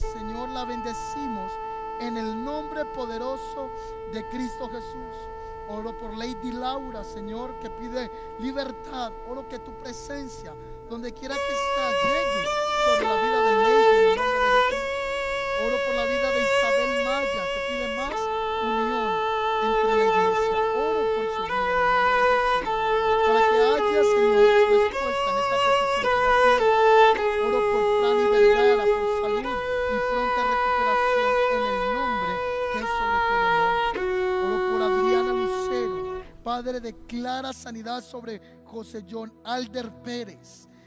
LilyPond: \new Staff \with { instrumentName = "violin" } { \time 4/4 \tempo 4 = 53 a'1~ | a'1~ | a'2 cis''4 d''8 a'8~ | a'8 b'8 cis''2. |
a'2. b'4 | a'4 gis'4 cis''4 b'8 a'8 | gis'2 b'2~ | b'4 ais'4 fis'2 | }